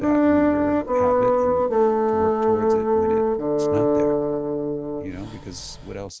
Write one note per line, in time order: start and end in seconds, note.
0.00 0.85 D4
0.86 1.69 B3
1.69 3.37 A3
3.37 5.06 D3